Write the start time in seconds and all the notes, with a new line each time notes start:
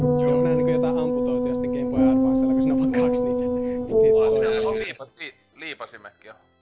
0.00 B3
1.95 C4
2.92 B3
3.91 A3